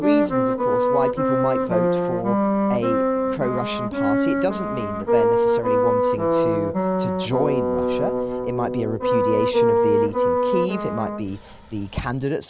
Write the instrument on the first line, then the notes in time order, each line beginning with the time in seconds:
bassoon
0.00 D4
0.29 C4
0.57 B3
1.16 C4
1.68 F3
2.23 G3
2.81 C4
3.39 G#3
3.90 C#4
4.48 G#3
5.05 A#3
5.62 B3
6.16 E3
6.72 F#3
7.28 B2
8.99 B3
9.52 A#3
10.12 B3
10.67 G#3